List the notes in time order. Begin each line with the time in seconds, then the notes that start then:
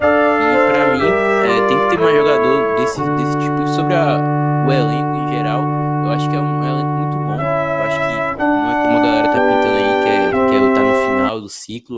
0.00 D4 A4 D5 F5
0.51 C5
0.99 G3 G4 A#4 E5
1.47 F4 D5
1.95 A3 E4 A4 C#5
2.97 D3 F#4 D5
7.37 C#4 E4 E5
8.37 D4 F#5
9.31 B3 G4 G5
10.32 C4 E5